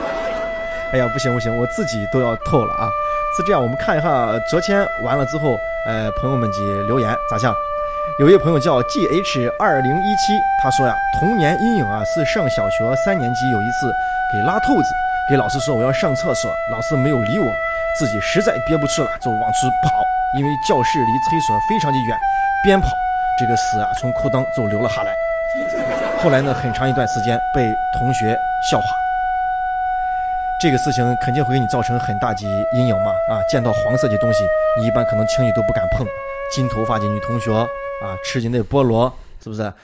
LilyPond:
\new Staff \with { instrumentName = "flute" } { \time 4/4 \tempo 4 = 50 e''2 d''4 e''4~ | e''4 d''2. | g''2 e''4 fis''4~ | fis''4 e''2. |
fis''4 a''4. g''8 fis''4 | e''2 fis''2~ | fis''2. e''4 | dis''4 e''4 cis''2 | }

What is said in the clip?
哎呀，不行不行，我自己都要透了啊！是这样，我们看一下昨天完了之后，呃，朋友们的留言咋样？有一位朋友叫 G H 二零一七，他说呀，童年阴影啊是上小学三年级有一次 给拉兔子，给老师说我要上厕所，老师没有理我，自己实在憋不住了就往出跑，因为教室离厕所非常的远，边跑这个屎啊从裤裆就流了下来，后来呢很长一段时间被同学笑话，这个事情肯定会给你造成很大的阴影嘛啊，见到黄色的东西你一般可能轻易都不敢碰，金头发的女同学。啊，吃的那菠萝是不是？